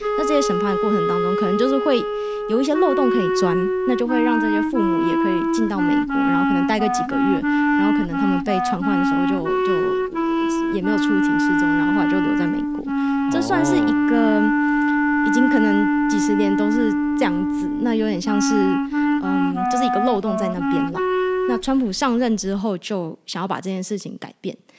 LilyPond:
\new Staff \with { instrumentName = "clarinet" } { \time 4/4 \tempo 4 = 89 gis'1 | fis'2 dis'4 e'4~ | e'8 d'8 cis'4 b8 cis'8 d'4 | cis'8 b8 cis'4 fis'4 e'4 |
d'2. cis'4 | d'1~ | d'2. cis'4 | d'8 cis'8 b4 a8 cis'8 fis'4 | }